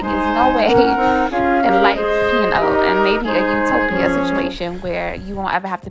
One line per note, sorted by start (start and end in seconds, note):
0.00 0.65 G#3
0.00 0.65 D#4
0.00 0.66 C5
0.00 0.63 G#5
0.63 0.96 A#3
0.63 0.96 C#4
0.63 1.31 A#4
0.63 1.28 F#5
0.96 1.28 C4
0.96 1.28 D#4
1.30 1.95 C#4
1.30 1.63 F4
1.30 1.63 G#4
1.30 1.93 F5
1.63 1.94 G4
1.63 1.95 A#4
1.93 2.59 G#3
1.93 2.56 G#4
1.93 2.60 C5
1.93 3.22 D#5
2.56 3.24 D#4
2.56 3.21 G4
2.56 3.24 A#4
3.24 3.88 G#3
3.24 3.89 D#4
3.24 4.53 G#4
3.24 3.89 C5
3.89 4.54 F3
3.89 4.54 C#4
3.89 4.54 C#5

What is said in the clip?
There's no way in life, you know, and maybe a utopia situation where you won't ever have to